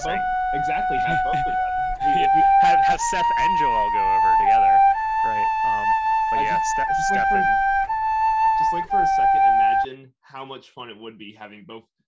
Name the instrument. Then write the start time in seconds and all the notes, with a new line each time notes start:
flute
0.00 F#5
1.98 G5
2.98 A#5
3.96 A5
4.45 G5
4.93 A5
6.87 G5
7.87 A5
8.89 G5